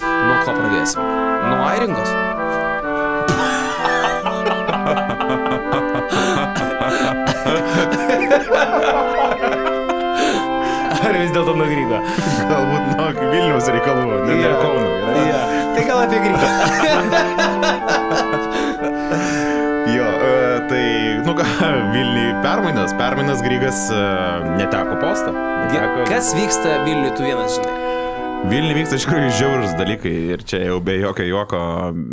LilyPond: <<
  \new Staff \with { instrumentName = "flute" } { \time 4/4 \tempo 4 = 64 b'4 c''4 d''2~ | d''2. e''4~ | e''8 f''16 g''16 f''4 e''8 f''8 g''4 | a''4 g''4 f''4 e''4 |
f''4 g''4 a''4 g''8 fis''8~ | fis''2. g''4~ | g''2 e''8 dis''8 e''8 fis''8~ | fis''2. e''4 | }
  \new Staff \with { instrumentName = "oboe" } { \time 4/4 g'8 fis'8 e'4 a'8 g'8 fis'4 | g'8 a'8 g'2.~ | g'4 c''2.~ | c''4 b'4 c''8 d''8 c''4~ |
c''4 ais'4 a'8 b'8 cis''4 | a'2. b'4~ | b'2 g'8 fis'8 g'4 | c''4 b'4. a'8 gis'4 | }
  \new Staff \with { instrumentName = "clarinet" } { \time 4/4 e'8 d'8 c'8 b8 a4 d'8 c'8 | b8 a8 b8 c'8 d'8 b8 c'4 | d'4 a'4 g'8 f'8 e'4 | f'8 e'8 d'4 a'4 g'4 |
c'8 d'8 e'4 f'4 e'4 | d'1~ | d'2 e'2~ | e'2 dis'4 b4 | }
  \new Staff \with { instrumentName = "bassoon" } { \time 4/4 e4 a8 g8 fis8 e8 d4 | e8 fis8 g8 a8 b8 g8 c'4 | b4 a8 b8 c'4 c4 | f4 g4 a8 b8 c'8 ais8 |
a4 g4 f8 g8 a4 | d2. g4~ | g2 c'4. b8 | a4 b4 b,4 e4 | }
>>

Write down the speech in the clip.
nuo ko pradėsim? Nuo airingos? Ar vis dėlto nuo Grygo? Galbūt nuo Vilniaus reikalų, ne yeah. Kauno, gerai? Ja. Tai gal apie Grygą. Jo, e, tai, nu ką, Vilniui permainas, permainas Grygas e, neteko posto. Neteko... Kas vyksta Vilniui, tu vienas žinai? Vilniui vyksta iš tikrųjų žiaurus dalykai ir čia jau be jokio juoko,